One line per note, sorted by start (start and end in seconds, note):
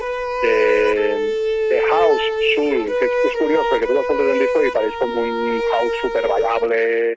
0.00 0.95 B4
0.96 2.86 A4
2.87 3.34 B4
3.34 3.82 A#4
3.83 4.74 B4
4.74 6.65 A#4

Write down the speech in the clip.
de, de house, soul, que és, és curiós perquè tu l'escoltes en disco i pareix com un house super ballable,